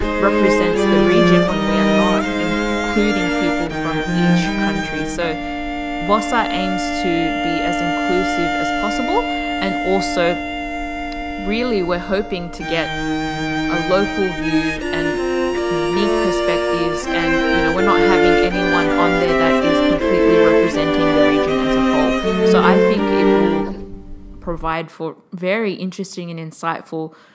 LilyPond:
<<
  \new Staff \with { instrumentName = "violin" } { \time 4/4 \tempo 4 = 81 c''4 d''4 dis''4 f''4~ | f''4 g''2 f''4~ | f''1~ | f''1~ |
f''4 g''2~ g''8 gis''8 | ais''2. g''4 | f''4 g''8 f''8 e''8 d''8 c''4 | d''4 dis''4. c''8 ais'4 | }
  \new Staff \with { instrumentName = "violin" } { \time 4/4 gis'2 ais'4 c''4 | ais'1~ | ais'1~ | ais'1~ |
ais'1~ | ais'4 d''2 c''8 ais'8 | a'4 g'2 a'4 | g'2 a'4 g'4 | }
  \new Staff \with { instrumentName = "viola" } { \time 4/4 dis'4 f'4 dis'2 | d'4 dis'2 d'4~ | d'1~ | d'1~ |
d'4 dis'2. | f'2. e'4 | f'4 d'4 c'8 d'8 e'4 | d'4 c'4 a4 d'4 | }
  \new Staff \with { instrumentName = "cello" } { \time 4/4 gis4 g8 f8 g4 gis4 | ais4 dis8 f8 g8 dis8 ais4~ | ais1~ | ais1~ |
ais4 dis2 dis'4 | d'8 c'8 ais8 a8 ais4 c'4 | d'4 b4 c'4 a4 | b4 c'4 fis4 g4 | }
>>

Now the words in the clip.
represents the region when we are not including people from each country. So VOSA aims to be as inclusive as possible and also really we're hoping to get a local view and unique perspectives and you know we're not having anyone on there that is completely representing the region as a whole so i think it will provide for very interesting and insightful